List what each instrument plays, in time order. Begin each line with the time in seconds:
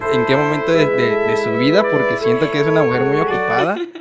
0.00 tuba A3, trombone E4, horn A4, trumpet C5
0.72 tuba G#3, horn B4, trumpet E5
1.09 horn A4
1.47 horn B4
1.83 trumpet D5
2.19 tuba A3, horn A4, trumpet C#5
2.90 tuba G#3, trombone F#4
3.28 tuba F#3, trumpet D5